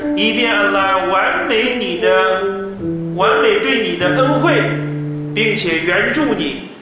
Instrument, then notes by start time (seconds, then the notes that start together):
tuba
0.00 D4
0.81 C#4
1.61 B3
1.98 A3
2.37 G3
2.79 E3
3.18 A3
4.00 D3